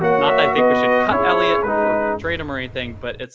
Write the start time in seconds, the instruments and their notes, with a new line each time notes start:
0.00 tuba A#3, trombone F#4, horn C#5, trumpet F#5
0.27 trumpet E5
0.52 tuba B3, horn B4, trumpet D#5
1.10 tuba C#4, trombone E4, horn G#4, trumpet C#5
1.62 tuba G#3, trombone D#4, trumpet B4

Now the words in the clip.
not that I think we should cut Elliott or trade him or anything, but it's